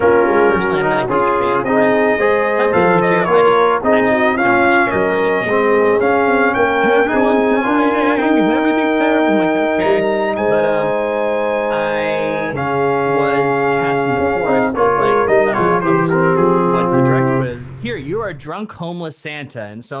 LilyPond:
<<
  \new Staff \with { instrumentName = "trumpet" } { \time 4/4 \tempo 4 = 110 ais'2 gis'4 dis''4~ | dis''4 f''8 dis''8 cis''4 dis''4 | f''4 dis''2 f''4 | g''4 gis''2 g''4~ |
g''2 ais''4 gis''4~ | gis''2. f''4~ | f''2. cis''4 | dis''8 cis''8 c''8 ais'8 gis'4 g'4 | }
  \new Staff \with { instrumentName = "horn" } { \time 4/4 f'4 fis'4 f'4 gis'4 | c''2 ais'4 gis'8 fis'8 | f'4 ais'4 gis'2 | ais'4 gis'4 ais'2~ |
ais'2. c''4~ | c''2. gis'4~ | gis'2. ais'4~ | ais'8 gis'8 g'4. f'4 e'8 | }
  \new Staff \with { instrumentName = "trombone" } { \time 4/4 cis'4. dis'8 f'4 dis'4 | gis'4 a'4 f'4 dis'4 | cis'2 c'4 cis'4~ | cis'4 dis'4 f'4 dis'4~ |
dis'1~ | dis'2. cis'4~ | cis'2~ cis'8 dis'8 f'4 | dis'8 f'8 g'8 c'2~ c'8 | }
  \new Staff \with { instrumentName = "tuba" } { \time 4/4 ais8 gis8 fis4 cis'4 c'4 | gis4 f4 ais4 c'4 | cis'4 fis4 gis4 cis'8 c'8 | ais4 c'4 d'4 dis'4~ |
dis'2 g4 gis4~ | gis2. cis4~ | cis2 cis'8 c'8 ais8 gis8 | g8 f8 e4 f4 c4 | }
>>